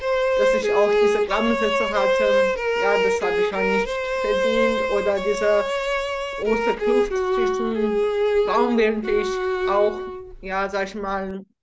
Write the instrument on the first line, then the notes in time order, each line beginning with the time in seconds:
violin
0.00 C5
0.62 G#4
1.29 C#5
1.94 C5
2.55 A#4
3.20 G#4
3.54 A#4
3.85 C5
5.15 C#5
6.44 A#4
6.79 G#4
7.10 F#4
7.74 G#4
9.01 F#4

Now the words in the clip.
dass ich auch diese Glaubenssätze hatte, ja, das habe ich auch nicht verdient oder diese große Kluft zwischen traumweltlich auch, ja, sag ich mal,